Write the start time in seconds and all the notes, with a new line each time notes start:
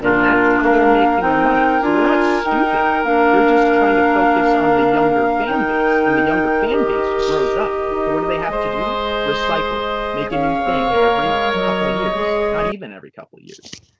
0.00 A#2 D4 F4 A#4
0.62 A#3 A#4 F5
1.21 C4 D#4 G5
1.81 D4 F4 G#5
2.44 D#4 G5
3.03 A#3 D4 F5
5.46 D#3 D#4 G5
6.68 G4 D#5
7.89 D#4
8.48 G#3 G#4 C5
10.29 C#4 C#5 F5
10.64 C4
10.89 A#3 A#4
11.23 G#3
11.53 F#3 D#5
12.13 G#3 G#4